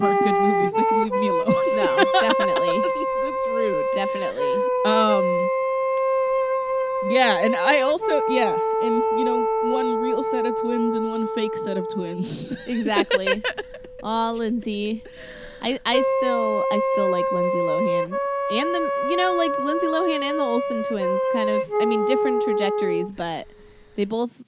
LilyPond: \new Staff \with { instrumentName = "saxophone" } { \time 4/4 \tempo 4 = 83 g'4 a'8 b'8 c''2~ | c''2 b'4 c''4~ | c''2. a'4~ | a'1~ |
a'4 b'2.~ | b'2 c''2~ | c''4 cis''2.~ | cis''4 c''4 gis'2 | }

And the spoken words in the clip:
aren't good movies. They can leave me alone. No, definitely. That's rude. definitely. Um. Yeah, and I also yeah, and you know, one real set of twins and one fake set of twins. Exactly. Aw, Lindsay. I I still I still like Lindsay Lohan. And the you know, like Lindsay Lohan and the Olsen twins kind of I mean different trajectories, but they both